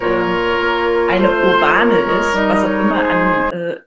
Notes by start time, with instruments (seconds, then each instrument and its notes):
0.00 bassoon A#2, clarinet F4, oboe A#4, flute C#5
0.59 bassoon A#3
1.17 bassoon A3, oboe C5, flute C5
1.75 bassoon A#3, oboe A#4, flute C#5
2.06 bassoon G#3
2.32 bassoon G3, clarinet D#4, flute D#5
2.65 flute C#5
2.94 bassoon G#3, oboe G#4, flute C5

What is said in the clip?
äh, eine urbane ist, was auch immer an äh,